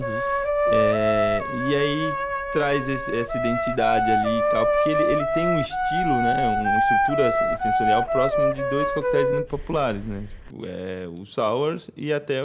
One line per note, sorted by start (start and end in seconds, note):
0.00 0.44 C#5
0.44 0.92 D5
0.92 1.39 E5
1.39 3.28 C#5
3.28 3.75 E5
3.76 4.23 F#5
4.23 5.18 D5
5.19 5.66 E5
5.69 6.63 F#5
6.63 7.09 G5
7.09 7.56 E5
7.58 8.05 F#5
8.06 8.30 E5
8.30 8.54 D5
8.56 9.00 C#5
9.00 9.48 B4